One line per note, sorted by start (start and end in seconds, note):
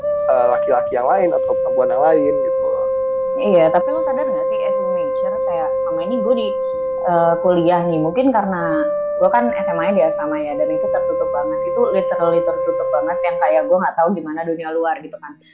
0.00 0.95 D5
1.00 8.58 C5
8.58 10.48 D5
10.49 13.83 C5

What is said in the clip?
eh, laki-laki yang lain atau perempuan yang lain gitu. Iya, tapi lo sadar nggak sih as we major kayak sama ini gue di uh, kuliah nih, mungkin karena gue kan SMA di asrama ya dan itu tertutup banget. Itu literally tertutup banget yang kayak gue nggak tahu gimana dunia luar gitu kan.